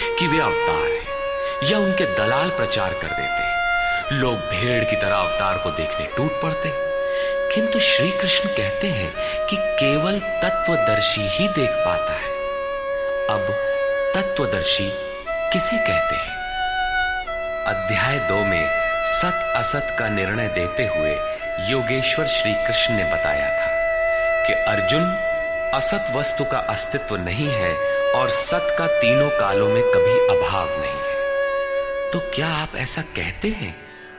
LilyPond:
\new Staff \with { instrumentName = "violin" } { \time 4/4 \tempo 4 = 59 ais'4 cis''2 f''4 | dis''2 cis''2~ | cis''4 dis''4 e''4 dis''4 | cis''2. e''4 |
fis''4 e''2. | dis''4 e''2.~ | e''2. cis''4 | d''4 b'4 cis''2 | }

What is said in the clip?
कि वे अवतार हैं, या उनके दलाल प्रचार कर देते हैं। लोग भेड़ की तरह अवतार को देखने टूट पड़ते हैं। किंतु श्री कृष्ण कहते हैं कि केवल तत्वदर्शी ही देख पाता है। अब तत्वदर्शी किसे कहते हैं? अध्याय दो में सत असत का निर्णय देते हुए योगेश्वर श्री कृष्ण ने बताया था कि अर्जुन असत वस्तु का अस्तित्व नहीं है और सत का तीनों कालों में कभी अभाव नहीं है। तो क्या आप ऐसा कहते हैं?